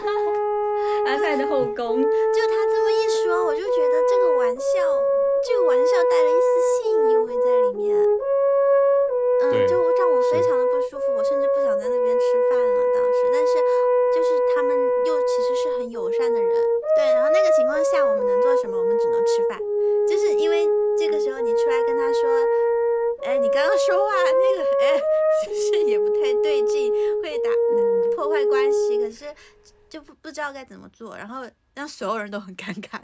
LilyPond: \new Staff \with { instrumentName = "horn" } { \time 4/4 \tempo 4 = 66 gis'2 a'2 | b'4 cis''4 b'4. a'8 | b'8 gis'8 cis''4 b'2 | cis''4 b'2.~ |
b'4. ais'4 dis''4 cis''8 | b'8 ais'4 gis'2 ais'8~ | ais'4. cis''4 c''8 cis''8 dis''8 | gis'2 ais'4 gis'4 | }